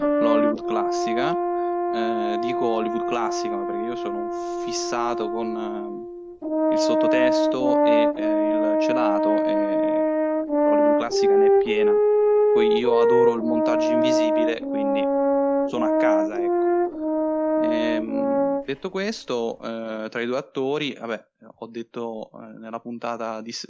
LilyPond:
\new Staff \with { instrumentName = "horn" } { \time 4/4 \tempo 4 = 103 d'4 f'2.~ | f'1~ | f'2. dis'4~ | dis'4 d'4 dis'2~ |
dis'2 d'4 g'4 | gis'2 ais'4 dis'4~ | dis'4 cis'2 dis'4 | f'4 dis'2 cis'4 | }